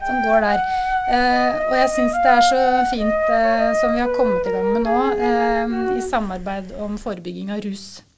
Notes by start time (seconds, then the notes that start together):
0.00 G5
0.44 F#5
1.29 D#5
2.12 F5
2.53 F#5
2.97 D#5
3.42 C#5
3.57 D#5
4.03 B4
4.44 A#4
4.84 G#4
5.69 F#4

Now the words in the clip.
Som går der. Eh, og jeg syns det er så fint eh, som vi har kommet i gang med nå, eh, i samarbeid om forebygging av rus.